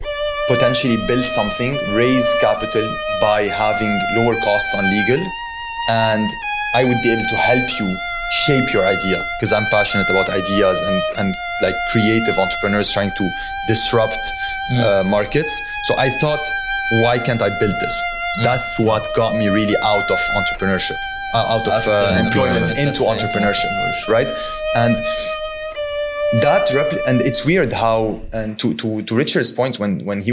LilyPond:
\new Staff \with { instrumentName = "violin" } { \time 4/4 \tempo 4 = 70 d''4 dis''4 d''4 dis''4 | f''4 g''4 ais''4. gis''8 | g''4 f''2 g''8 f''8 | dis''4 f''2 g''4~ |
g''2 gis''4 g''4 | f''2 dis''4 f''4 | g''2. f''4 | dis''2 d''2 | }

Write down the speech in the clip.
potentially build something, raise capital by having lower costs on legal. And I would be able to help you shape your idea because I'm passionate about ideas and, and like creative entrepreneurs trying to disrupt uh, markets. So I thought, why can't I build this? So That's what got me really out of entrepreneurship, uh, out of Out of uh, employment employment, into entrepreneurship, entrepreneurship. right? And that repli- and it's weird how and to to to Richard's point when when he